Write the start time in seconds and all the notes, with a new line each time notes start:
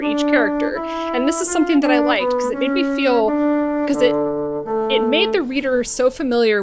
0.00 D4
0.74 E4
1.45 F4
1.81 D4
2.17 B3
2.51 C#4
3.26 D4
3.92 D3
4.64 A3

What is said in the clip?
each character. And this is something that I liked because it made me feel, because it it made the reader so familiar